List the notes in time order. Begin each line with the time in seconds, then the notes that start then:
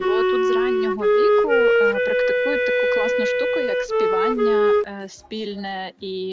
0.00 F#4
0.99 G#4
1.46 A#4
1.94 B4
3.88 A4
4.35 G#4